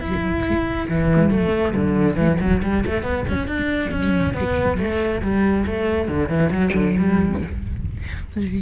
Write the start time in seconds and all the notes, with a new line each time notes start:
0.00 E4
0.88 E3
1.30 A3
1.75 D3
2.15 E3
2.40 F#3
2.62 G3
2.86 A3
3.02 B3
3.28 C#4
3.47 D4
3.91 C#4
4.33 B3
4.77 A3
5.22 G3
5.66 A3
6.08 D3
6.29 E3
6.51 F#3
6.73 D3
6.98 G3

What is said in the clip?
faisait l'entrée, comme, au musée là, dans sa petite cabine en plexiglas. Et hum, je lui